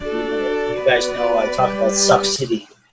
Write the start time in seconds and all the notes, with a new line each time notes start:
0.00 D4 F#4 A4 D5
0.76 B3 B4
1.57 G3 G4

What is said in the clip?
You know, you guys know I talk about Suck City.